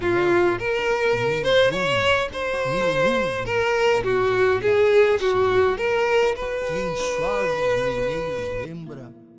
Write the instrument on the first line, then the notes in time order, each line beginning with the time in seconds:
violin
0.01 F4
0.58 A#4
1.43 C5
1.70 C#5
2.32 C5
3.45 A#4
4.03 F#4
4.62 G#4
5.20 F#4
5.77 A#4
6.35 B4